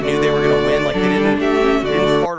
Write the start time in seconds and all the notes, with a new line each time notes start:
0.00 D3 A3 F#4 D5
0.93 F#3 D4 A4
1.14 G3
1.36 A3 G4 E5
1.60 C#4
1.82 D3 A3 F#4 D5